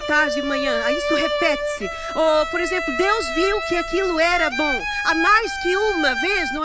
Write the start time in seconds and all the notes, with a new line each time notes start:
0.00 D5
1.80 E5
4.21 F5
4.51 G5
4.79 G#5
5.42 G5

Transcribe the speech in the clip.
tarde e manhã, isso repete-se. Ou, por exemplo, Deus viu que aquilo era bom. A mais que uma vez, não